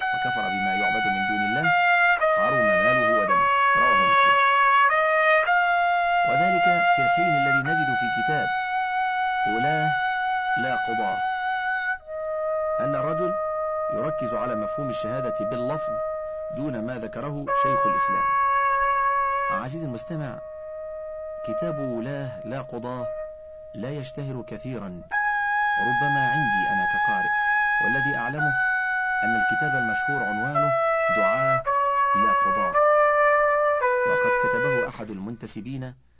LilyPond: \new Staff \with { instrumentName = "trumpet" } { \time 4/4 \tempo 4 = 55 fis''4. f''8 dis''4 cis''4~ | cis''8 dis''8 f''2 fis''4~ | fis''2. dis''4~ | dis''1 |
cis''2 dis''2~ | dis''2. gis''4~ | gis''2 fis''2 | e''4 cis''4 d''4 b'4 | }